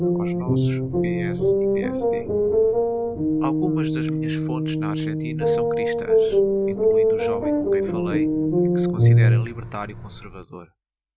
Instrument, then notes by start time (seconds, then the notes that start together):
tuba
0.00 F3
0.47 C3
0.93 F3
1.39 G3
1.82 C4
2.00 A#3
2.27 G#3
2.51 A3
2.72 A#3
3.15 D#3
5.40 A#3
6.07 A3
6.31 G3
6.77 A3
7.18 A#3
7.41 D4
7.64 G3
7.87 F3
8.10 D#3
8.51 F3
8.98 A#2